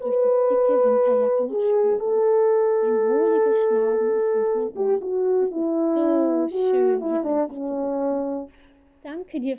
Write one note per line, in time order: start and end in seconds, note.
0.00 1.50 B4
1.50 1.99 G#4
1.99 4.74 A4
4.75 5.00 G4
5.01 5.51 F#4
5.51 6.51 E4
6.51 7.00 F#4
7.00 7.23 E4
7.23 7.48 D4
7.49 8.49 C#4